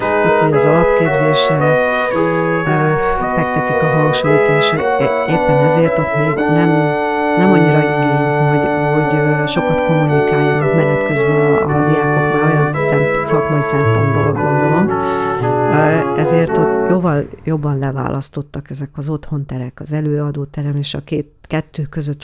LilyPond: <<
  \new Staff \with { instrumentName = "trumpet" } { \time 4/4 \tempo 4 = 113 b'4 e''2 dis''4 | cis''2 dis''2 | e''4 fis''2 e''4 | fis''1~ |
fis''2 g''4 fis''4 | e''2 d''2 | e''4 cis''2 b'4 | a'4 gis'2 fis'4 | }
  \new Staff \with { instrumentName = "horn" } { \time 4/4 gis'8 ais'8 b'4 cis''4 b'4~ | b'4 ais'4 b'2~ | b'4 cis''4 b'4. a'8~ | a'1~ |
a'2 b'4 fis'4 | b'4 a'2. | b'4 a'4. gis'8 fis'4~ | fis'2 f'4 cis'4 | }
  \new Staff \with { instrumentName = "trombone" } { \time 4/4 dis'4 gis'4 fis'2 | gis'4 fis'2. | gis'4 fis'8 e'8 d'4 e'4 | d'1~ |
d'1~ | d'4 cis'4 fis'2 | e'2. d'4 | cis'4 d'4 cis'8 b8 a4 | }
  \new Staff \with { instrumentName = "tuba" } { \time 4/4 gis2 ais4 b4 | e4 fis4 b4 ais4 | gis4 ais4 b4 cis'4 | d'2 d2 |
d'4 cis'4 b4 a4 | g4 a4 d2 | gis4 a4 a,4 d8 e8 | fis4 b,4 cis4 fis4 | }
>>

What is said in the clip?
ott ugye az alapképzésre, fektetik a hangsúlyt, és éppen ezért ott még nem, nem annyira igény, hogy, hogy sokat kommunikáljanak menet közben a, a diákok már olyan szemp- szakmai szempontból gondolom, ezért ott jóval jobban leválasztottak ezek az otthonterek, az előadóterem, és a két, kettő között